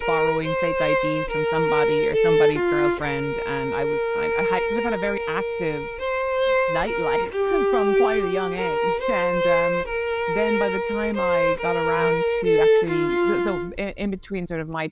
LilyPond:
\new Staff \with { instrumentName = "violin" } { \time 4/4 \tempo 4 = 140 ais'4 c''2 ais'4~ | ais'4 a'4 f'4 ais'4~ | ais'1~ | ais'2 c''2 |
ais'4 g'2. | ais'4 c''2 ais'4~ | ais'2 c''4 ais'4~ | ais'4 a'4 f'2 | }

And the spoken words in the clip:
borrowing fake IDs from somebody or somebody's girlfriend. And I was, I, I sort of had a very active nightlife from quite a young age. And um, then by the time I got around to actually, so, so in, in, between sort of my